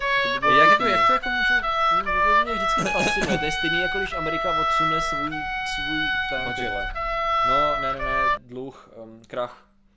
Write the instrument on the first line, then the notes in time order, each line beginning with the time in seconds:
oboe
0.00 C#5
0.41 D5
0.79 E5
1.22 F#5
1.62 E5
2.05 D5
2.45 E5
2.85 G#5
3.27 F#5
4.10 E5
5.30 F#5
6.94 E5
7.98 D5